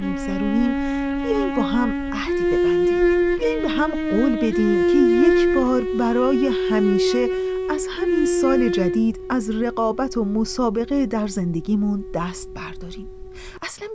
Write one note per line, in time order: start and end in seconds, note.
0.00 2.26 C#4
2.26 3.40 F4
3.40 4.51 D#4
4.51 5.64 F4
5.66 7.92 F#4
7.96 9.06 F4
9.06 13.57 F#4